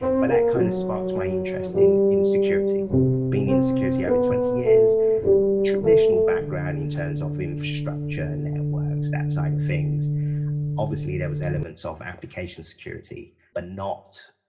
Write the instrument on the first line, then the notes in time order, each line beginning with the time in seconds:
tuba
0.01 C4
0.29 A#3
0.57 F#3
1.74 G3
2.92 C3
3.47 C4
4.07 B3
4.64 A3
5.25 G3
5.83 A3
6.39 D3